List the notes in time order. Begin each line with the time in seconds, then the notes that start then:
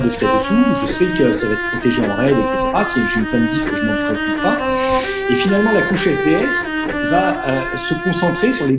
0.00 A#3
0.21 C4
0.42 C#4
0.92 D#4
1.38 F4
1.81 D#4
2.06 D4
2.29 C4
2.75 F4
3.21 D#4
3.69 D4
4.14 D#4
4.37 D4
4.59 C4
5.03 G4
5.48 F4
5.96 G4
6.42 F4
6.65 D#4
6.91 D4
7.34 F4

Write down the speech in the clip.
de ce qu'il y a dessous. Je sais que ça va être protégé en RAID, etc. Si j'ai une panne disque, je m'en préoccupe pas. Et finalement, la couche SDS va euh, se concentrer sur les